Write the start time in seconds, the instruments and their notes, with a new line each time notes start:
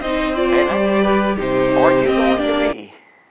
0.00 cello C4, viola D#4, violin C5 D#5
0.35 viola F4, violin D5
0.69 cello G3, viola G4
1.02 violin B4
1.36 cello C3, viola D#4, violin G4 C5
2.04 viola C4, cello C4, violin D#5
2.37 cello A#3, viola D4, violin D5